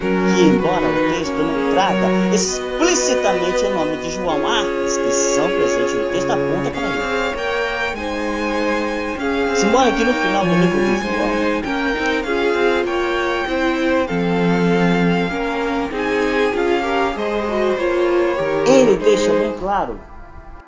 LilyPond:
<<
  \new Staff \with { instrumentName = "violin" } { \time 4/4 \tempo 4 = 98 ais'4 b'4 cis''2 | dis''2. cis''4~ | cis''2. f''4 | g''4 gis''2 f''4 |
g''4 gis''2 g''4 | f''4 g''2 f''4~ | f''2 gis''4 f''4 | dis''4 cis''2 c''4 | }
  \new Staff \with { instrumentName = "violin" } { \time 4/4 fis'2~ fis'8 gis'8 ais'4 | b'2. gis'4~ | gis'2. cis''4~ | cis''4 c''2 gis'4 |
cis''2 c''4 ais'4 | gis'4 cis''4 c''4 a'4~ | a'4 ais'4 gis'4. ais'8 | c''2 ais'4 gis'4 | }
  \new Staff \with { instrumentName = "viola" } { \time 4/4 cis'4 dis'4 cis'4 fis'4~ | fis'2. f'4~ | f'2. gis'4 | ais'4 dis'2 cis'4~ |
cis'8 dis'8 f'4 dis'4 cis'8 dis'8 | f'2 e'4 c'4~ | c'4 cis'4 dis'4 f'8 g'8 | gis'8 fis'8 f'4 g'4 dis'4 | }
  \new Staff \with { instrumentName = "cello" } { \time 4/4 fis4 dis4 ais4 fis4 | b2. cis'4~ | cis'2 cis4 cis'8 c'8 | ais4 gis2 cis'8 c'8 |
ais4 f8 g8 gis4 ais8 c'8 | cis'8 c'8 ais4 c'4 f4~ | f4 ais4 c'4 cis'4 | gis4 ais4 dis4 gis4 | }
>>